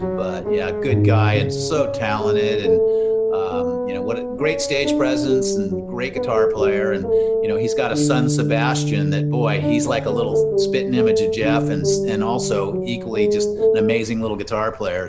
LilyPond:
\new Staff \with { instrumentName = "tuba" } { \time 4/4 \tempo 4 = 137 fis4 gis4 gis,4 cis4 | cis'4 gis4 a2 | b2 cis'4 d'4 | g4 fis4 b8 a8 g4 |
a2 d2~ | d2 d'8 cis'8 b8 a8 | g4 a4 d4 g4~ | g4 fis4 gis4 a4 | }